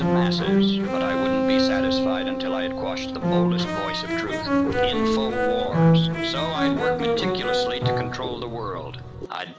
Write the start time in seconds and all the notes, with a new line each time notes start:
0.00 F3
0.44 G3
0.86 C4
3.22 F3
3.64 D#4
4.06 E4
4.29 D#4
4.45 C#4
4.71 B3
4.92 A3
5.30 B3
5.73 E3
6.14 E4
6.34 D#4
6.55 C#4
6.79 B3
6.98 A#3
7.21 F#3
7.41 B3
7.81 B2